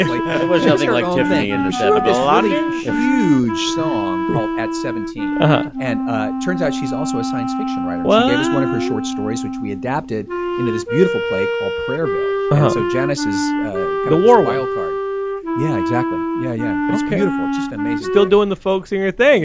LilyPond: \new Staff \with { instrumentName = "clarinet" } { \time 4/4 \tempo 4 = 105 e'2 d'8 cis'8 b4 | e'4 d'4 e'2~ | e'4 d'4 c'2~ | c'1~ |
c'2 f'4 ais'4~ | ais'4 g'4 f'4 d'4 | g'2. e'4~ | e'4 d'4 cis'4 d'8 fis'8 | }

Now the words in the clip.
exactly. There was She nothing her like Tiffany thing. in the She wrote this 70s. really huge song called "At 17," Uh-huh. and uh, turns out she's also a science fiction writer. What? She gave us one of her short stories, which we adapted into this beautiful play called Prayerville. Uh-huh. And so Janis is uh, kind The of war this wild card. Yeah, exactly. Yeah, yeah. But it's Okay. beautiful. It's just an amazing. Still play. doing the folk singer thing.